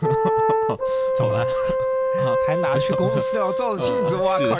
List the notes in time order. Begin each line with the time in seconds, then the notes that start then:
0.01 A4
0.79 C5
3.79 B4
4.16 C#5